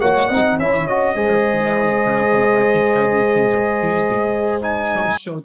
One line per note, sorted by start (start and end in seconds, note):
0.00 0.29 A#3
0.00 0.29 F#4
0.00 0.28 C#5
0.00 0.58 F#5
0.28 0.58 C4
0.28 0.60 D#4
0.28 0.57 D#5
0.58 1.15 C#4
0.58 0.88 E4
0.58 1.14 C#5
0.58 0.87 E5
0.87 1.15 F#4
0.87 4.62 D#5
1.14 5.17 G#3
1.14 4.61 G#4
1.14 5.17 C5
4.61 5.17 D#4
4.61 5.17 G#5